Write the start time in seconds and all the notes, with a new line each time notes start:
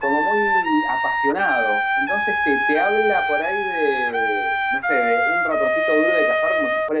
0.00 A5
0.64 A#5
1.38 G5
2.07 G#5
2.75 G5
3.42 G#5
4.12 G5
4.82 F5
5.50 D#5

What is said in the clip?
como muy apasionado. Entonces te, te habla por ahí de, no sé, de un ratoncito duro de cazar como si fuera